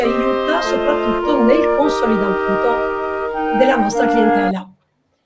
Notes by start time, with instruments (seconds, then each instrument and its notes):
0.00 bassoon C4, clarinet G4, oboe C5, flute D#5
0.63 bassoon A3, clarinet F4
1.21 bassoon A#3, oboe A#4, flute D5
1.79 bassoon D#3, clarinet G4, flute D#5
3.31 clarinet D#4, flute G5
3.90 bassoon A#3, clarinet D4, flute F5
4.21 oboe G#4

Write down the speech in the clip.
aiuta soprattutto nel consolidamento della nostra clientela.